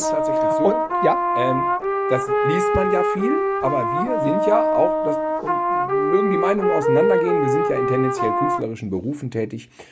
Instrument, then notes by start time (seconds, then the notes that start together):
trombone
0.00 D#4
0.89 F4
1.81 G4
2.27 G#4
3.18 G4
3.64 F4
4.06 D#4
5.46 F4
5.88 G4
6.61 G#4
6.82 A#4
7.26 G#4
7.73 G4
8.17 F4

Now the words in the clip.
ist tatsächlich so. Und- ja. Ähm, das liest man ja viel, aber wir sind ja auch, das mögen die Meinungen auseinandergehen, wir sind ja in tendenziell künstlerischen Berufen tätig